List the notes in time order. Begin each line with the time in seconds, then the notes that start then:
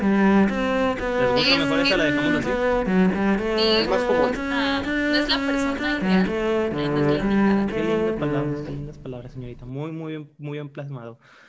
0.00 G3
0.49 C4
0.99 B3
1.44 C#4
1.94 D4
2.43 B3
2.86 F#3
3.14 G3
3.38 A3
3.84 B3
4.35 C#4
4.84 D4
5.28 C#4
5.78 D4
6.01 F#3
6.26 A3
6.71 D3
7.20 G3
7.71 A3
8.17 D3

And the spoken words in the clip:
¿Les gusta Es mejor que- esa? ¿La dejamos Mm. así? Sí. Es más común. O sea, no es la persona ideal, Ah, no es mira. la indicada. Qué lindas palabras, qué lindas palabras, señorita. Muy, muy bien, muy bien plasmado.